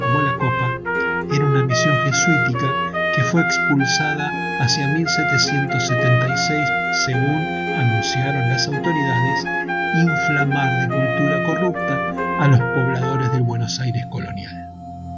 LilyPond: \new Staff \with { instrumentName = "trumpet" } { \time 4/4 \tempo 4 = 143 cis''4 c''4 ais'4 gis'4 | dis''4 f''4 cis''4 dis''4 | f''4 g''4 gis''2 | f''4 g''8 f''8 dis''4 f''4~ |
f''4 g''2.~ | g''8. gis''16 ais''4. gis''8 g''4 | f''4 g''4 dis''2 | d''4 c''4 ais'4 a'4 | }